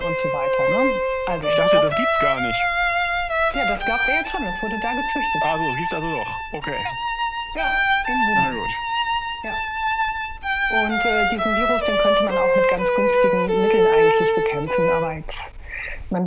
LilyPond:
\new Staff \with { instrumentName = "violin" } { \time 4/4 \tempo 4 = 127 c''2. d''4 | e''4 f''2 e''8 f''8 | g''4 a''2.~ | a''2 ais''2 |
g''4 a''4 ais''2 | a''2 g''4 f''4 | e''4 d''4 c''4 b'4~ | b'8 a'2~ a'8 b'4 | }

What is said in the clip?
und so weiter. Ne? Also, ich dachte, das, das es gar nicht. Ja, das gab er jetzt schon. Das wurde da gezüchtet. Also, das gibt es also doch. Okay. Ja, ja in Wuhan. Na gut. Ja. Und äh, diesen Virus, den könnte man auch mit ganz günstigen Mitteln eigentlich bekämpfen. Aber jetzt, man